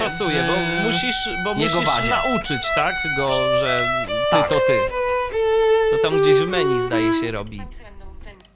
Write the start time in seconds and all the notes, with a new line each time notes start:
0.00 F#5
1.61 E5
2.45 F#5
2.63 E5
2.86 F#5
3.28 D5
3.65 E5
4.07 D5
4.48 C5
4.90 B4
5.32 A4
6.10 G4
6.50 F#4
6.90 E4